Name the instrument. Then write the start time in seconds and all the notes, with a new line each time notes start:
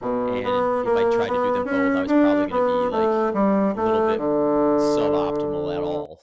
bassoon
0.01 B2
0.43 B3
0.84 A#3
1.27 B3
1.64 C#4
2.06 D4
2.50 B3
2.91 A3
3.33 G3
3.75 A3
4.17 D3